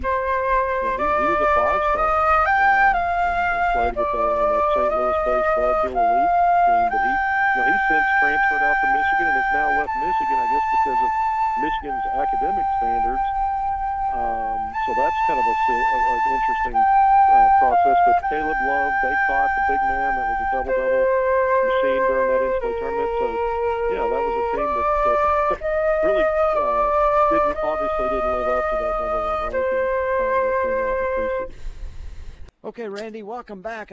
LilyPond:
\new Staff \with { instrumentName = "flute" } { \time 4/4 \tempo 4 = 61 c''4 d''4 dis''8 g''8 f''4 | d''4 dis''4 f''4 g''4~ | g''2 a''2 | g''2. a''4~ |
a''4 g''4 f''8 g''4.~ | g''4 c''2 ais'4~ | ais'4 d''4 dis''4 d''4 | dis''2 c''2 | }